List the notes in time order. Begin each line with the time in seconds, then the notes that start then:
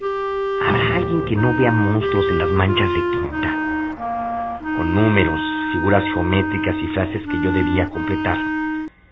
0.01 G4
1.33 D#4
1.98 G4
2.64 F4
3.28 D#4
3.96 A#3
4.60 D#4
7.23 D4
7.91 D#4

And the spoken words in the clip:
¿Habrá alguien que no vea monstruos en las manchas de tinta? Con números, figuras geométricas y frases que yo debía completar.